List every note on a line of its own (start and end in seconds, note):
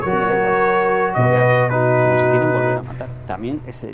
0.00 1.16 F#3
0.00 1.70 F#4
0.00 1.15 A#4
0.00 1.12 C#5
1.14 2.84 B2
1.14 1.71 B4
1.14 1.69 D#5
1.69 2.82 D#4
1.69 2.84 F#4
1.69 2.81 B4